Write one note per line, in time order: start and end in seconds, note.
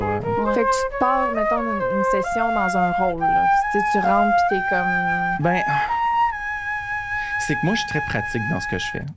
0.00 0.21 G#4
0.23 0.45 A#4
0.45 0.90 C5
0.90 1.34 C#5
1.34 1.56 D#5
1.56 1.79 C#5
1.79 2.23 C5
2.23 3.14 F5
3.20 3.61 G5
3.61 4.03 G#5
4.03 4.48 F5
4.48 5.39 G5
5.42 5.87 G#5
5.88 6.31 A#5
6.31 9.02 G#5